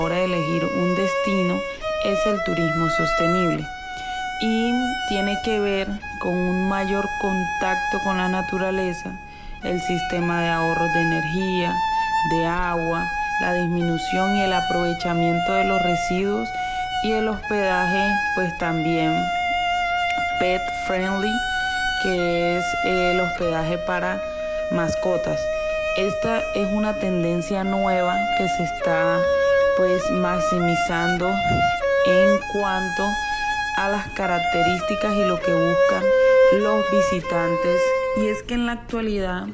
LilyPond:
\new Staff \with { instrumentName = "violin" } { \time 4/4 \tempo 4 = 50 cis''4. dis''8 e''4 fis''4~ | fis''4 gis''2. | fis''8 gis''4 a''4 gis''4 fis''8~ | fis''8 f''4 fis''4 gis''4 f''8~ |
f''4. fis''4 f''4 dis''8~ | dis''2. f''4 | cis''4 dis''8 f''16 fis''16 f''8 cis''8 gis''4~ | gis''8 f''8 dis''8 cis''8 c''8 cis''8 c''4 | }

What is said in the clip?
hora de elegir un destino es el turismo sostenible y tiene que ver con un mayor contacto con la naturaleza, el sistema de ahorro de energía, de agua, la disminución y el aprovechamiento de los residuos y el hospedaje pues también pet friendly que es el hospedaje para mascotas. Esta es una tendencia nueva que se está pues maximizando en cuanto a las características y lo que buscan los visitantes. Y es que en la actualidad,